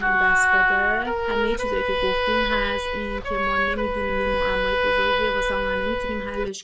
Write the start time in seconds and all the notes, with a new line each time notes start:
0.00 F#4
1.05 A#4
1.58 B4
3.24 C#5
3.76 B4